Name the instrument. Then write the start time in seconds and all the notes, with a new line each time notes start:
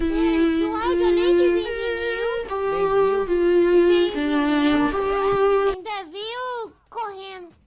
viola
0.00 E4
0.83 F4
1.64 A#4
2.49 G4
3.27 F4
4.14 D4
4.91 G4